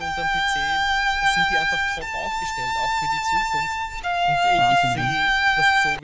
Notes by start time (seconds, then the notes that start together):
0.00 G5
2.00 A5
4.03 F5
4.96 G5